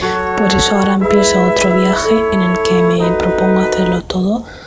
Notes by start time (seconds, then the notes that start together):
0.00 F#3 F#4 A4 C#5
0.99 G#3 E4 B4 E5
1.97 A3 C#5
2.03 A4
2.98 D#4 F#4 B4